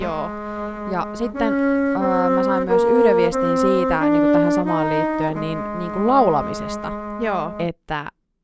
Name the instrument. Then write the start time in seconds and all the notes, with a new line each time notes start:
bassoon
0.00 G#3
1.33 C#4
1.99 C4
2.68 A#3
3.31 C4
3.98 D4
4.65 D#4
5.35 G#3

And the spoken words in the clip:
Joo. Ja sitten öö, mä sain myös yhden viestin siitä, niin kuin tähän samaan liittyen, niin, niin kuin laulamisesta, Joo. että,